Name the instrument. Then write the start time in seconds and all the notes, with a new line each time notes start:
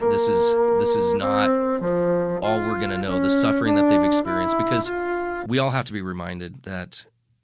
bassoon
0.00 A#3
1.20 C4
1.80 F3
2.42 F4
3.07 C#4
3.64 D4
4.24 E4
4.85 F4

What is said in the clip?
This is this is not all we're going to know, the suffering that they've experienced because we all have to be reminded that